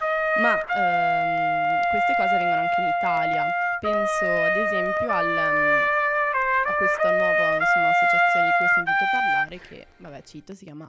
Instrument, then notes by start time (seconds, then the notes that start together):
trumpet
0.00 D#5
0.68 F5
3.83 D#5
5.07 D5
6.33 C5
6.65 D5
6.98 D#5
7.59 F5
8.86 G5